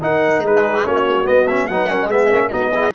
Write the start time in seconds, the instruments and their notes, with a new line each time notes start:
0.00 trombone D#4, tuba D#4, horn A#4, trumpet F#5
0.42 tuba G#3, horn G#4, trumpet B4
0.83 tuba A#3, trombone C#4, horn F#4, trumpet C#5
1.24 trombone B3, tuba B3, trumpet D#5
1.47 trombone C#4, trumpet E5
1.67 tuba F#3, trombone D#4, horn B4, trumpet F#5
1.89 trombone C#4, horn A#4
2.06 tuba G#3, trombone B3, horn G#4, trumpet E5
2.30 tuba A#3, trombone C#4
2.51 tuba B3, trombone D#4, horn F#4, trumpet D#5
2.74 trombone E4, horn G#4